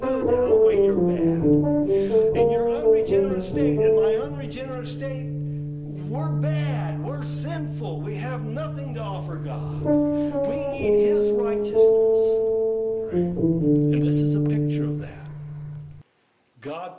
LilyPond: \new Staff \with { instrumentName = "tuba" } { \time 4/4 \tempo 4 = 128 c'8 b8 a8 g8 f8 e8 d8 d'8 | g8 a8 ais4 a8 g8 fis8 d8 | a4 d2.~ | d1~ |
d1~ | d4 d'4 cis'4 gis4~ | gis4 a2. | f8 e8 d2. | }